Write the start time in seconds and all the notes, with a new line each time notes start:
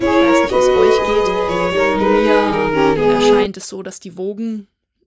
0.00 C#4 E4 G#4 C#5
0.24 A#4
0.49 B3 F#4 B4 D#5
0.74 A3
0.97 G#3 G#4
1.24 F#3
1.48 F3 C#5
1.70 G3 D#4 A#4
1.99 G#3 B4
2.22 G#4
2.48 D#3 A#4
2.71 C#4 G4
2.95 G#3 B3 G#4